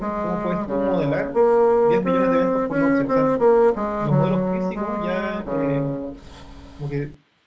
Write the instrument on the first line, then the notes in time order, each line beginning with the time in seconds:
bassoon
0.00 G#3
0.66 C#3
1.33 A#3
2.04 C4
2.69 C#4
3.08 C4
3.38 A#3
3.75 G#3
4.09 F#3
4.74 G#3
5.45 C#3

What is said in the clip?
¿Cómo puedes tú modelar 10 millones de eventos por noche? O sea, los modelos físicos ya eh, como que